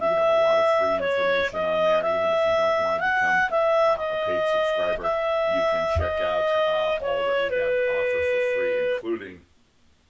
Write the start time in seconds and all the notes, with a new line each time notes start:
0.00 E5
1.00 C#5
1.52 D#5
2.02 E5
3.00 F#5
3.50 E5
3.97 D#5
5.02 E5
5.99 D#5
7.00 C#5
7.50 B4